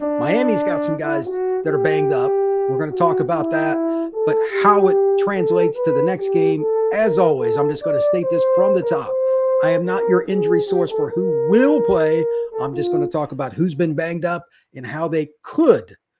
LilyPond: \new Staff \with { instrumentName = "horn" } { \time 4/4 \tempo 4 = 146 d'2~ d'8 e'8 fis'4 | g'2. fis'4 | e'2 a'4 g'4~ | g'4 a'4 b'4 g'4 |
a'4 ais'4 a'4 d''4 | c''4. ais'8 c''2 | ais'4 gis'4 g'8 a'8 ais'4~ | ais'2~ ais'8 a'8 f'4 | }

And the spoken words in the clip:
Miami's got some guys that are banged up. We're going to talk about that but how it translates to the next game, as always, I'm just going to state this from the top. I am not your injury source for who will play. I'm just going to talk about who's been banged up and how they could